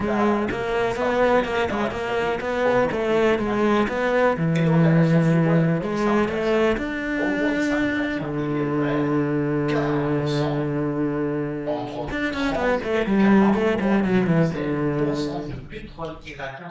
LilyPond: \new Staff \with { instrumentName = "cello" } { \time 4/4 \tempo 4 = 124 gis4 ais4 b4 ais8 gis8 | ais4 b4 a4 gis4 | b4 e2. | gis4 a4 d'2~ |
d'4 d2.~ | d1~ | d4 d'8 cis'8 b8 a8 g4 | a8 g8 fis8 e8 d2 | }